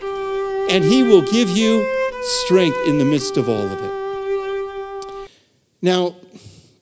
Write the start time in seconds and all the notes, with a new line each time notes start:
0.00 G4
1.59 C5
2.11 B4
3.18 G4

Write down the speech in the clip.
And He will give you strength in the midst of all of it. Now,